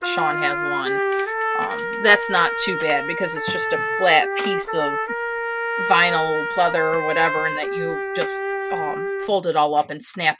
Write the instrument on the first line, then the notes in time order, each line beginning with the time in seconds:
trumpet
0.02 F4
0.85 G4
1.26 A4
1.68 A#4
3.35 A4
4.21 G4
4.67 A4
5.07 A#4
6.75 C5
7.62 G4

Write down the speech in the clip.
Sean has one. Um, that's not too bad because it's just a flat piece of vinyl pleather or whatever, and that you just um fold it all up and snap